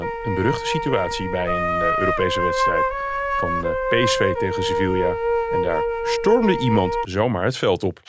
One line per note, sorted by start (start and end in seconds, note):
0.00 1.45 A#4
1.45 2.18 D#5
2.18 2.90 C5
2.90 3.62 C#5
3.63 4.34 C5
4.34 7.05 A#4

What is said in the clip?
een beruchte situatie bij een Europese wedstrijd van PSV tegen Sevilla. En daar stormde iemand zomaar het veld op.